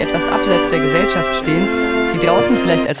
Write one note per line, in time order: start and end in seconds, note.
0.00 0.71 B3
0.00 0.71 D4
0.00 1.45 G4
0.00 0.71 D5
0.71 1.43 C4
0.71 2.15 C4
0.71 1.42 E5
1.43 2.16 A3
1.43 2.87 F4
1.43 2.15 F5
2.15 2.87 A#3
2.15 2.50 A#3
2.15 2.51 D5
2.50 2.85 C4
2.50 2.87 D#5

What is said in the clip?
etwas abseits der Gesellschaft stehen, die draußen vielleicht als